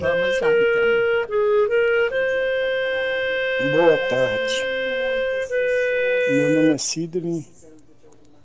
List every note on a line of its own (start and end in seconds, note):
0.00 0.41 C5
0.41 1.25 A#4
1.28 1.67 G#4
1.67 2.10 A#4
2.10 5.48 C5
5.49 6.75 B4